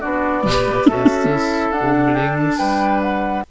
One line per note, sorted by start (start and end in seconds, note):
0.00 0.89 B3
0.00 0.43 D4
0.00 0.43 F#4
0.00 0.86 D5
0.45 0.88 G4
0.45 0.87 B4
0.86 1.71 C#4
0.86 1.30 F#4
0.86 2.58 A4
0.86 1.71 E5
1.30 1.73 E4
1.71 2.56 D4
1.71 3.44 D4
1.71 2.14 F#5
2.14 2.35 G5
2.36 2.57 A5
2.57 3.44 G3
2.57 3.44 B4
2.57 3.00 G5
3.02 3.44 F#5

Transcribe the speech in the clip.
Dann als erstes oben links